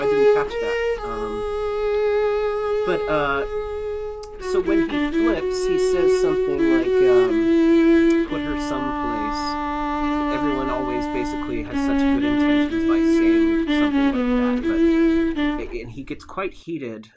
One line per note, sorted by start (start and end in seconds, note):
0.00 0.47 G#4
0.50 0.98 A#4
0.98 4.39 G#4
4.39 4.64 F#4
4.65 4.89 E4
4.90 5.12 D4
5.12 5.36 E4
5.37 6.58 F#4
6.58 6.82 E4
6.82 7.29 F#4
7.29 8.26 E4
8.29 11.70 D4
11.72 12.20 C#4
12.20 12.69 D4
12.70 13.67 E4
13.67 13.91 D4
13.91 14.13 C#4
14.13 14.62 B3
14.63 15.35 E4
15.35 15.60 D4